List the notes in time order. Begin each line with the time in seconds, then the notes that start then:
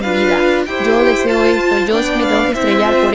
0.00 D4 F4 B4 F5
0.65 E4 G4 C5 G5
1.27 F4 A5
1.88 B3 D4 D5 G5
2.22 F5
2.53 C4 E4 C5 E5
2.83 F4